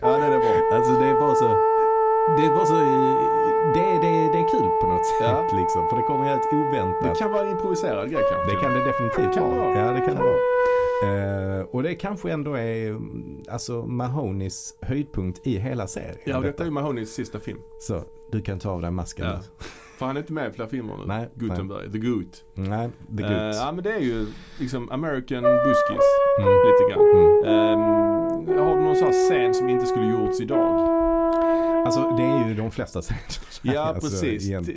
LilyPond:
\new Staff \with { instrumentName = "horn" } { \time 4/4 \tempo 4 = 59 a'1~ | a'1 | cis''4 fis'4 b'4 a'4~ | a'1~ |
a'1~ | a'1~ | a'4 d''8 cis''8 b'8 gis'8 e'4 | fis'2 e'2 | }